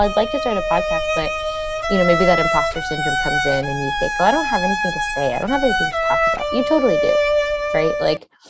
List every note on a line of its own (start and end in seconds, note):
0.03 1.82 D#5
1.82 2.73 E5
2.75 3.62 F#5
3.62 5.44 G#5
5.47 5.92 F#5
5.92 6.37 E5
6.38 8.17 D5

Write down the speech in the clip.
I'd like to start a podcast, but you know, maybe that imposter syndrome comes in and you think, oh, I don't have anything to say. I don't have anything to talk about. You totally do right like